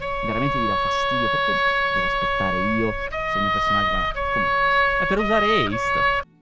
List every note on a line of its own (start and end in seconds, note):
0.00 3.10 C#5
3.11 4.14 D#5
4.14 5.18 C#5
5.18 5.69 D#5
5.71 6.23 C#5